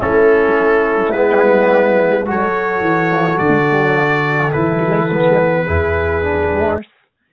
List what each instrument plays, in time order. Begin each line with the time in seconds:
0.00 tuba A3, trombone C#4, horn E4, trumpet A4
1.11 tuba G#3, trombone B3, trumpet B4
2.25 tuba F#3, trombone F#4, horn A4, trumpet C#5
2.80 tuba E3
3.37 tuba D3, trumpet D5
4.52 tuba E3, trombone E4, trumpet B4
5.10 trombone B3
5.64 tuba E2, trombone E4, horn G#4
6.22 trombone D4